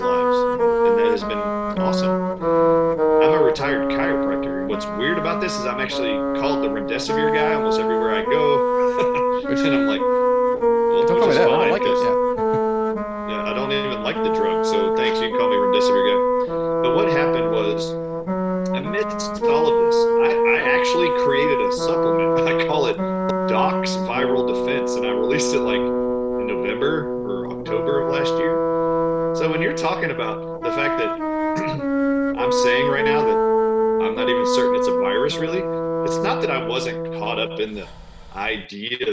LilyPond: \new Staff \with { instrumentName = "bassoon" } { \time 4/4 \tempo 4 = 51 b8 ais8 gis8 fis8 e8 dis8 cis4 | gis4 cis4 a4 b4 | cis'8 b8 ais4 b8 a8 gis4 | a4 b4 e4. fis8 |
gis8 ais4 b4 e4 fis8~ | fis8 b,2. e8~ | e2 e'8 dis'8 cis'8 b8 | a4 b4 e2 | }